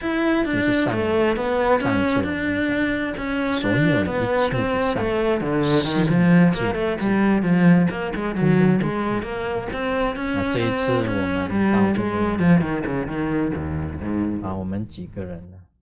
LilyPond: \new Staff \with { instrumentName = "cello" } { \time 4/4 \tempo 4 = 133 e'4 d'4 a4 b4 | cis'4 d'2 cis'4 | d'4 b4 c'4 a4 | d4 dis8 f4 ais8 a8 g8~ |
g8 f4 ais8 gis8 fis4 gis8~ | gis8 ais4 c'4 cis'4 c'8~ | c'8 cis'4 g4 gis4 f8 | dis8 cis8 dis4 dis,4 gis,4 | }